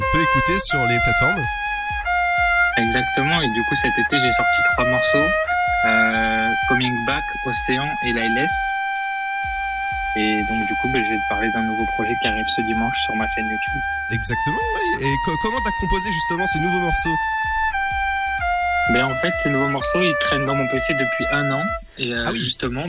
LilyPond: \new Staff \with { instrumentName = "trumpet" } { \time 4/4 \tempo 4 = 88 c''4 f''4 gis''4 f''4 | g''4 gis''4 f''4 dis''4 | f''4 g''4 gis''2 | g''1~ |
g''1~ | g''4 a''4 ais''2 | g''4 a''4 g''4 f''4 | e''4 d''4 e''2 | }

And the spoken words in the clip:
peut écouter sur les plateformes. Exactement, et du coup, cet été, j'ai sorti trois morceaux euh, Coming Back, Océan et Lailes. Et donc, du coup, ben, je vais te parler d'un nouveau projet qui arrive ce dimanche sur ma chaîne YouTube. Exactement, oui. Et co- comment t'as composé justement ces nouveaux morceaux? Ben en fait, ces nouveaux morceaux, ils traînent dans mon PC depuis un an. Et Ah euh, justement,